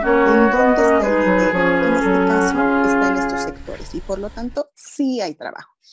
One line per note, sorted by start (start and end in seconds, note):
0.00 0.50 A#3
0.00 0.50 C#4
0.00 1.01 F#4
0.00 0.55 C#5
0.50 0.75 B3
0.50 0.78 B3
0.50 1.02 D#5
0.76 1.01 A#3
0.76 1.03 C#4
1.01 1.25 G#3
1.01 1.53 D#4
1.01 2.26 G#4
1.01 1.52 B4
1.25 1.50 F#3
1.52 2.02 F3
1.52 3.53 C#4
1.52 1.77 C#5
1.78 2.00 B4
2.00 2.53 F#3
2.00 2.50 A4
2.28 2.53 F#4
2.53 3.53 C#3
2.53 3.56 F4
2.53 3.53 G#4